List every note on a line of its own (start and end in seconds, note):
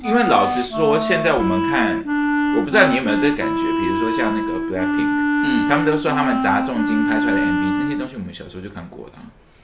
0.00 0.67 B3
0.69 1.35 A3
1.35 2.02 E4
2.03 2.68 D4
2.68 3.02 C4
3.02 3.36 D4
3.37 4.72 E4
4.74 6.05 D4
6.05 6.72 C4
6.73 8.07 D4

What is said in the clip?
因为老实说，现在我们看，我不知道你有没有这个感觉，比如说像那个 Blackpink，嗯，他们都说他们砸重金拍出来的 MV，那些东西我们小时候就看过了啊、